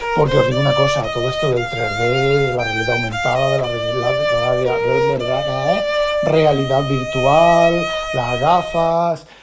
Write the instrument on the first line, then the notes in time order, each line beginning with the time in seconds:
violin
0.00 A#4
0.27 C5
0.51 D5
1.03 D#5
1.56 F5
2.58 G5
3.12 F5
3.35 D#5
3.63 D5
4.64 A#4
5.20 D5
6.32 D#5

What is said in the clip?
porque os digo una cosa, todo esto del 3D, de la realidad aumentada, de la realidad virtual, las gafas,